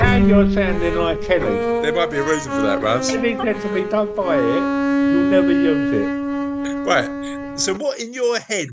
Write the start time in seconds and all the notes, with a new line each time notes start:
0.01 G3
0.71 G#3
1.43 A#3
2.12 D#4
2.46 C#4
2.82 C4
3.52 G#3
4.22 C#4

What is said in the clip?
Now you're sounding like Kelly. There might be a reason for that, Russ. Kelly said to me, "Don't buy it. You'll never use it." Right. So, what in your head?